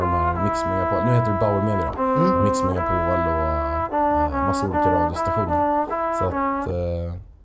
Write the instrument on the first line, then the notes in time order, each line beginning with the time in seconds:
trombone
0.00 F4
0.35 E4
1.96 C4
2.75 E4
3.90 D4
4.30 C#4
4.72 D4
5.15 E4
5.48 D4
5.89 E4
6.29 C#4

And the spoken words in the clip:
de här Mix Megapol. Nu heter det Bauer Media då. Mm. Mix Megapol och eh, massa olika radiostationer. Så att... Eh,